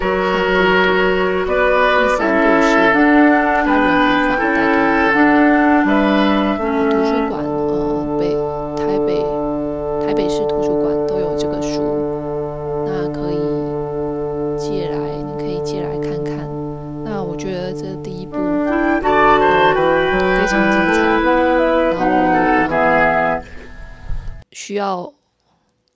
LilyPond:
<<
  \new Staff \with { instrumentName = "flute" } { \time 4/4 \tempo 4 = 82 cis''2 d''4 e''4 | fis''4 g''2 fis''4 | e''2 fis''2~ | fis''1~ |
fis''1~ | fis''1~ | fis''4. g''8 a''4 g''4~ | g''4 fis''8 e''8 fis''4 e''4 | }
  \new Staff \with { instrumentName = "oboe" } { \time 4/4 ais'2 b'4 a'4~ | a'4 b'4 a'2 | b'4 a'2.~ | a'1~ |
a'1~ | a'1~ | a'2 d''8 c''8 b'4~ | b'2~ b'8 a'8 gis'4 | }
  \new Staff \with { instrumentName = "clarinet" } { \time 4/4 fis'2. e'4 | d'2 e'4 d'4~ | d'4 cis'4 d'2~ | d'1~ |
d'1~ | d'1~ | d'4. e'8 fis'2 | e'2 dis'4 b4 | }
  \new Staff \with { instrumentName = "bassoon" } { \time 4/4 fis2 b4 cis'4 | d'4 b4 cis'4 d'4 | g4 a4 d2~ | d1~ |
d1~ | d1~ | d4 d'4 d4 e8 fis8 | g8 a8 b4 b,4 e4 | }
>>